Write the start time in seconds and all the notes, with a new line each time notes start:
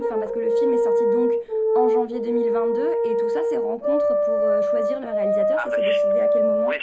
0.00 A#4
0.11 A4
0.26 A#4
1.48 A4
2.10 A#4
3.81 D5
5.03 D#5
5.63 D5